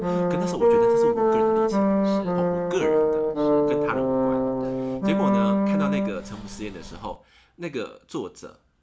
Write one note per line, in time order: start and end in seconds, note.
0.00 0.56 F3
0.59 1.14 A#3
1.14 1.70 A3
1.70 2.23 G3
2.23 2.78 F3
2.78 3.33 D#3
3.33 3.89 D3
3.90 5.01 C3
5.01 6.12 G3